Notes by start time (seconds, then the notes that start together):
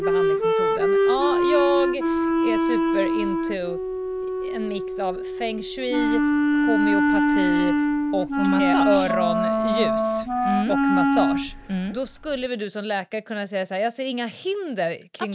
0.00 G4
0.39 A4
0.79 G4
1.18 F4
1.97 E4
3.55 F#4
5.90 D4
8.27 C#4
9.05 A3
10.24 B3
10.65 C#4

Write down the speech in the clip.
behandlingsmetoden. Ja, jag är super into en mix av feng shui, homeopati och, Och massage. eh, öronljus Mm, och massage. mm. Då skulle väl du som läkare kunna säga så här, jag ser inga hinder kring